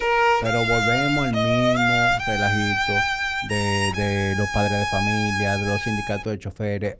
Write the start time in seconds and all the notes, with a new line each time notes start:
0.00 A#4
0.45 F5
1.33 D#5
1.76 F5
2.19 G5
3.49 A#5
3.94 G#5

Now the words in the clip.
Pero volvemos al mismo relajito de, los padres de familia, de los sindicatos de choferes.